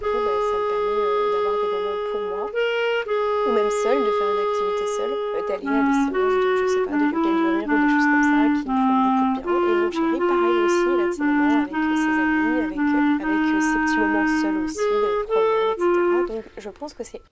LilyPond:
\new Staff \with { instrumentName = "clarinet" } { \time 4/4 \tempo 4 = 118 gis'1~ | gis'4 ais'4 gis'2~ | gis'2. cis'4 | fis'4. d'8 e'4 d'4~ |
d'4 c'4. f'4 e'8 | f'2 d'4 dis'4~ | dis'4 d'4 dis'2~ | dis'4 gis'4 a'4 f'4 | }